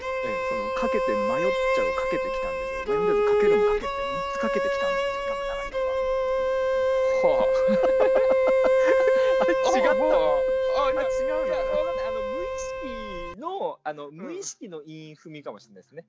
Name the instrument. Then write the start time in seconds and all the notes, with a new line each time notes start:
violin
0.00 C5
2.85 G#4
3.81 C#5
5.72 C5